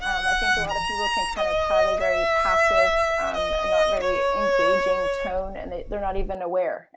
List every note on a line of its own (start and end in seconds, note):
0.00 0.67 F#5
0.69 1.35 A#5
1.36 2.00 D#5
2.00 3.33 E5
3.33 3.99 D#5
4.01 5.34 C#5